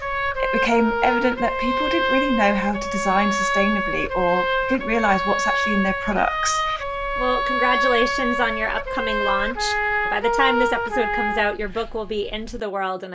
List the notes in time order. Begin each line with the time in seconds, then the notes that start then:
0.00 C#5
0.35 C5
0.68 A#4
1.36 C5
2.73 C#5
4.09 C5
4.79 C#5
6.16 D#5
6.79 C#5
8.85 C5
9.55 G#4
10.22 A#4
10.90 G#4